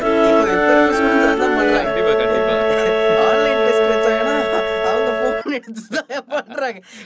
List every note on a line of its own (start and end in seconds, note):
0.00 0.47 C#4
0.00 0.46 E4
0.00 1.58 A4
0.00 0.45 E5
0.46 0.91 D4
0.46 0.93 D4
0.46 0.90 F#5
0.90 1.37 C#4
0.90 1.36 E4
0.90 1.35 G5
1.36 1.82 D4
1.36 1.57 F#4
1.36 1.82 F#5
1.57 1.79 G#4
1.57 1.81 B4
1.81 5.42 A3
1.81 5.42 A4
1.81 5.42 C#5
1.81 5.42 E5